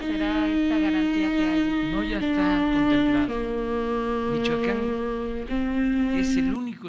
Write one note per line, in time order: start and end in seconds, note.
0.00 2.18 D#4
2.20 3.28 D4
3.28 5.46 A#3
5.48 6.56 C4